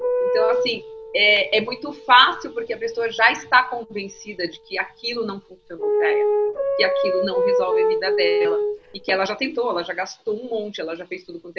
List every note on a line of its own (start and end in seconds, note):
0.00 0.73 B4
0.73 5.78 A4
5.78 6.53 G#4
6.55 7.30 C#5
7.31 7.68 B4
7.68 8.04 A4
8.04 8.79 G#4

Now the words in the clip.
Então, assim, é, é muito fácil porque a pessoa já está convencida de que aquilo não funcionou para ela, que aquilo não resolve a vida dela e que ela já tentou, ela já gastou um monte, ela já fez tudo quanto